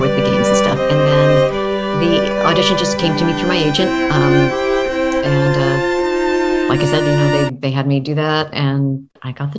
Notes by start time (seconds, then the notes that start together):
0.00 G3 G4 B4 D5
0.74 C4 C5 D#5
1.49 G3 B4 D5
2.98 D4 G5
3.74 C4 E4 C5
4.12 D4 F4
4.48 E4 G4
4.87 C4 E4
5.24 F4 A5
6.01 D#4
6.73 D4 D5 A#5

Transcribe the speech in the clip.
with the games and stuff. And then the audition just came to me through my agent. Um, and, uh, like I said, you know, they, they had me do that and I got the